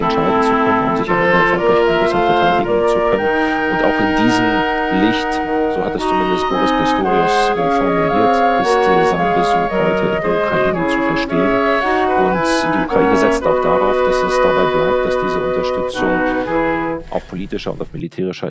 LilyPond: <<
  \new Staff \with { instrumentName = "flute" } { \time 4/4 \tempo 4 = 113 a'2 c''4 d''8 e''8 | f''4 d''4 g''2 | fis''2.~ fis''16 ais''8.~ | ais''16 gis''4 fis''4 f''8 dis''8 f''8.~ |
f''16 fis''4 f''4 dis''4.~ dis''16~ | dis''16 cis''4 e''4 fis''4 gis''8.~ | gis''16 fis''8 e''8 dis''2~ dis''8.~ | dis''2 b'2 | }
  \new Staff \with { instrumentName = "oboe" } { \time 4/4 e'2 a'4 ais'4 | c''4 ais'2.~ | ais'2.~ ais'16 dis''8.~ | dis''4~ dis''16 c''4 cis''4.~ cis''16~ |
cis''2.~ cis''16 c''8.~ | c''16 gis'4 cis''4. b'4~ b'16~ | b'16 cis''4 b'2~ b'8.~ | b'2 fis'4 gis'4 | }
  \new Staff \with { instrumentName = "clarinet" } { \time 4/4 c'2 f'2~ | f'2 dis'2~ | dis'2.~ dis'16 fis'8.~ | fis'16 dis'4 gis'2~ gis'8.~ |
gis'16 fis'4 gis'4 ais'4 gis'8 fis'16~ | fis'16 e'4 gis'4 fis'4 e'8 dis'16~ | dis'16 cis'4 fis'2~ fis'8.~ | fis'2 dis'4 e'4 | }
  \new Staff \with { instrumentName = "bassoon" } { \time 4/4 a2 f4 ais4 | a4 ais4 dis4 dis'4~ | dis'2~ dis'16 dis4 dis'8.~ | dis'16 c'4 gis4 cis'4 c'8.~ |
c'16 ais4 gis4 fis4 gis8.~ | gis16 cis4 cis'4 dis'4 e'8.~ | e'16 ais4 b2~ b8.~ | b2 b,4 e4 | }
>>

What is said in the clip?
entscheiden zu können, um sich am Ende erfolgreich gegen Russland verteidigen zu können. Und auch in diesem Licht so hat es zumindest Boris Pistorius äh, formuliert, ist äh, sein Besuch heute in der Ukraine zu verstehen. Und die Ukraine setzt auch darauf, dass es dabei bleibt, dass diese Unterstützung auf politischer und auf militärischer